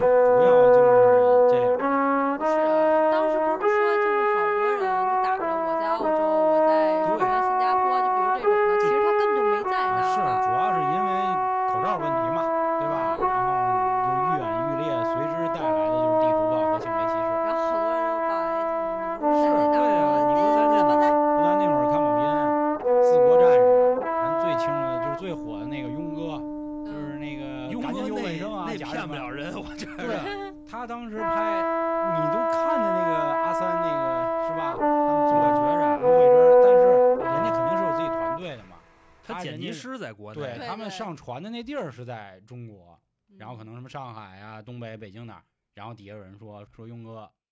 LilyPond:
\new Staff \with { instrumentName = "trombone" } { \time 4/4 \tempo 4 = 50 b4. cis'8 dis'4 gis'4 | fis'8 e'8 dis'4 fis'4 gis'4 | fis'2 e'4 fis'4 | e'4 dis'4 e'2 |
d'2. b4 | e'4 d'2.~ | d'2 e'2~ | e'4 d'4 b4 e'4 | }